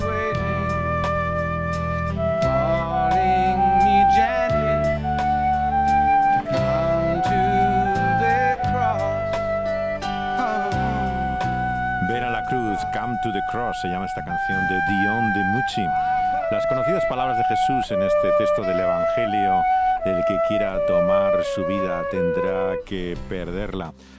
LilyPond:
\new Staff \with { instrumentName = "flute" } { \time 4/4 \tempo 4 = 84 d''2. e''4 | fis''4 g''4 e''4 fis''4 | g''4 e''4 fis''4 g''4 | fis''8 e''4. fis''2~ |
fis''1 | g''2 fis''4 e''4 | fis''4 d''4 e''4 fis''4 | e''4 d''4 cis''4 b'4 | }